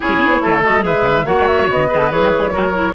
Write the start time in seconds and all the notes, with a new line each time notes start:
0.00 C#4 E4 G#4 C#5
0.24 B3
0.41 A3 A4
0.62 F#4 D#5
0.81 G#3 G#4 B4 E5
1.24 A#3 F#4 C#5 F#5
1.47 E5
1.70 B3 D#5
1.87 G#4 B4
1.98 A4
2.10 E3 G#4 C#5
2.52 F#3 F#4 A#4
2.73 E4